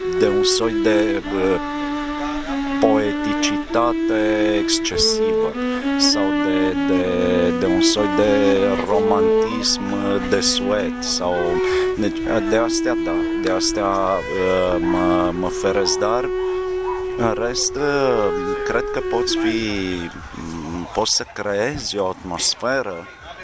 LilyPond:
\new Staff \with { instrumentName = "viola" } { \time 4/4 \tempo 4 = 98 fis'4 e'4 d'2 | cis'4 d'4 e'2 | a4 b8 cis'8 d'4 cis'8 b8~ | b8 e'8 d'8 cis'8 b8 a4 b8~ |
b2~ b8 fis'4 e'8~ | e'2. b'4 | e'4 fis'2.~ | fis'4 gis'2 fis'8 e'8 | }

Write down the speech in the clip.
de un soi de uh, poeticitate excesivă sau de, de, de un soi de romantism de suet sau deci, de astea da, de astea uh, mă, mă feresc, dar în rest, uh, cred că poți fi, poți să creezi o atmosferă